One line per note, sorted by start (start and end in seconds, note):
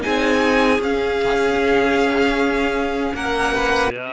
0.00 0.78 C4
0.00 0.78 D#4
0.00 3.14 G#4
0.00 0.80 G#5
0.78 3.12 C#4
0.78 3.90 C#4
0.78 3.15 F5
3.13 3.90 A#3
3.13 3.54 A#4
3.13 3.90 F#5
3.54 3.90 B4